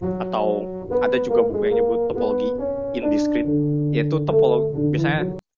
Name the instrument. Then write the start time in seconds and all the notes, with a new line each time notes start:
tuba
0.01 F#3
0.90 B3
1.29 A#3
1.52 G#3
1.71 A#3
2.16 B3
2.58 C#4
3.02 D4
3.44 D3
4.30 A3
4.74 D3
4.95 E3
5.19 F#3